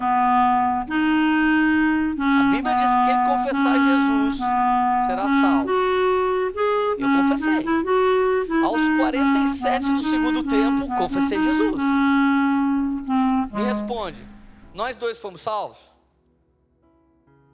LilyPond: \new Staff \with { instrumentName = "clarinet" } { \time 4/4 \tempo 4 = 138 b2 dis'2~ | dis'4 cis'4 b2 | cis'2 b2 | cis'4 fis'2 gis'4 |
cis'4 dis'8 e'8 fis'4. e'8 | dis'4 cis'4 b8 cis'8 dis'4 | cis'4 b8 cis'8 dis'4 cis'4~ | cis'2 c'4 gis4 | }